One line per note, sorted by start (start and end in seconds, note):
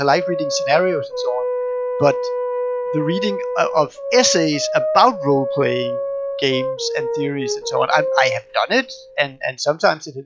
0.00 1.10 C#5
1.10 3.93 B4
3.94 4.51 C#5
4.52 5.08 D#5
5.08 6.49 C#5
6.49 6.77 C5
6.77 7.32 A#4
7.32 7.60 G#4
7.61 7.88 A#4
7.88 8.44 C5